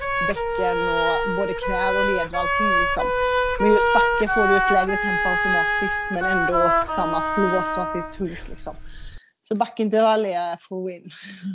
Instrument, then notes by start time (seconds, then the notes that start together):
oboe
0.00 C#5
0.35 A#4
1.61 B4
2.33 C#5
2.98 B4
3.58 A#4
4.26 F#4
4.87 G#4
6.19 F#4
6.51 E4
6.87 D#4